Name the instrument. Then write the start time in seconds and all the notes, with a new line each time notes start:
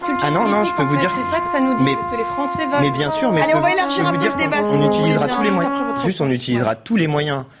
trombone
0.01 F4
3.05 D#4
3.80 C#4
4.53 G#3
5.34 C#4